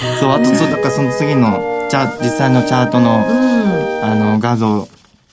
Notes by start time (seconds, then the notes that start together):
0.00 B2 D#4 F#4 D#5
0.72 G#3 G#4 B4
1.44 A#3 D4 A#4 F5
2.16 D#4 G5
2.57 D4
2.92 C4 C5 G#5
3.63 A#3 G4 G5
4.05 G#4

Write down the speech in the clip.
そう、あと、そう、だからその次の、チャ実際のチャートの、うん。あの、画像